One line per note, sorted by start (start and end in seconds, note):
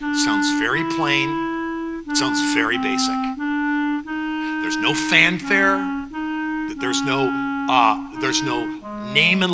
0.01 0.68 D4
0.69 2.03 E4
2.04 2.69 D4
2.69 3.36 C4
3.36 4.03 D4
4.03 5.38 D#4
5.39 6.06 C#4
6.10 6.74 D#4
6.74 8.09 C#4
8.11 8.78 D#4
8.78 9.45 G#3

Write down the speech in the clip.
sounds very plain, sounds very basic. There's no fanfare, there's no, uh, there's no name and